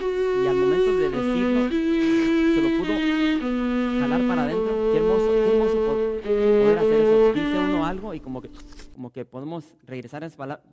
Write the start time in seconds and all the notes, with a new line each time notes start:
0.00 F#4
1.13 B3
1.70 E4
2.83 D#4
3.40 B3
4.50 A3
6.24 G#3
6.77 A3
7.35 D4